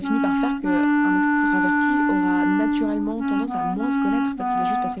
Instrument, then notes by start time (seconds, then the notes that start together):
clarinet
0.00 C#4
0.60 D4
3.16 C#4
3.45 B3
3.74 C#4
4.35 B3